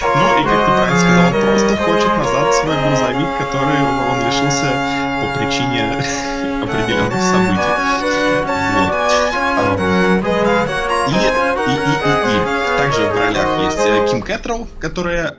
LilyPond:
<<
  \new Staff \with { instrumentName = "violin" } { \time 4/4 \tempo 4 = 135 cis''4 dis''4 f''4 dis''4~ | dis''4 cis''4 dis''4 f''4~ | f''1~ | f''2. fis''4 |
a''4 gis''4 fis''4 a''4 | gis''2 fis''4 dis''8 f''8 | fis''8 ais''8 gis''4 fis''2 | f''4 dis''8 f''8 dis''2 | }
  \new Staff \with { instrumentName = "flute" } { \time 4/4 ais'4 c''4 cis''2 | c''4 ais'4 gis'2~ | gis'1~ | gis'2. a'8 b'8 |
cis''4 d''8 cis''8 b'4 cis''4 | d''4 cis''8 b'8 ais'4 b'4 | cis''4 c''4 ais'4 dis''8 c''8 | cis''2 c''8 ais'8 c''4 | }
  \new Staff \with { instrumentName = "trombone" } { \time 4/4 f'4 fis'4 gis'4 ais'4 | gis'4 f'4 dis'4 cis'4~ | cis'1~ | cis'1 |
fis'1~ | fis'4 f'4 cis'4 gis'4 | fis'8 f'8 dis'8 f'8 fis'8 ais'8 gis'4~ | gis'4 ais'8 gis'8 fis'4 gis'4 | }
  \new Staff \with { instrumentName = "cello" } { \time 4/4 ais4 gis8 fis8 f4 g4 | gis4 ais4 c'4 cis'4~ | cis'4 cis2.~ | cis2 cis'4 a8 gis8 |
fis4 b8 cis'8 d'4 cis'4 | b4 cis'4 fis4 gis4 | ais4 c'8 cis'8 dis'8 cis'8 c'8 gis8 | cis'8 b8 ais8 dis'8 dis4 gis4 | }
>>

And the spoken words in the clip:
Ну и как ты правильно сказал, он просто хочет назад свой грузовик, который он лишился по причине определенных событий. Вот. А, и и, и, и, и. Также в ролях есть э, Ким Кэтролл, которая